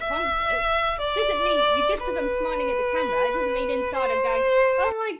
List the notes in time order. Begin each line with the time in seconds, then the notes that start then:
0.00 E5
0.98 D5
1.99 B4
3.93 C5